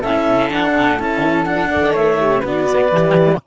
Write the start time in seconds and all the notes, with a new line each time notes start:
0.00 C#4 E4 A4 E5
0.50 D4 F#5
0.97 C#4 E4 A5
1.45 D4 F#5
1.70 A4 D5
1.92 A3 C#5 E5
2.18 G4
2.40 B3 F#4 B4
2.47 D5
2.91 E3 G4